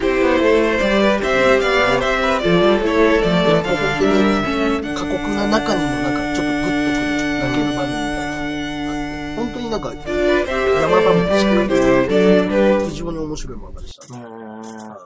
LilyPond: <<
  \new Staff \with { instrumentName = "violin" } { \time 4/4 \tempo 4 = 149 c''2 d''4 e''4 | f''4 e''4 d''4 cis''4 | d''4 f''4 e''2 | fis''1~ |
fis''1~ | fis''1~ | fis''4 d''4 e''4 d''4~ | d''4 c''4 d''4 b'4 | }
  \new Staff \with { instrumentName = "violin" } { \time 4/4 g'4 a'8 c''4 b'8 c''4 | d''4 c''8 b'8 a'2~ | a'2 ais'4 a'4~ | a'1~ |
a'1~ | a'1~ | a'4. b'8 c''2 | b'4 g'4 a'4 g'4 | }
  \new Staff \with { instrumentName = "viola" } { \time 4/4 e'2 g'2~ | g'2 f'4 e'4 | a4 d'2 cis'4 | d'1~ |
d'1~ | d'1~ | d'4 f'4 g'4 a'4 | g'8 f'8 e'4 d'2 | }
  \new Staff \with { instrumentName = "cello" } { \time 4/4 c'8 b8 a4 g4 c'4 | b4 c'4 f8 g8 a4 | f8 e8 d4 g4 a4 | d1~ |
d1~ | d1~ | d4 d'4 c'8 ais8 a8 f8 | g4 c4 fis4 g4 | }
>>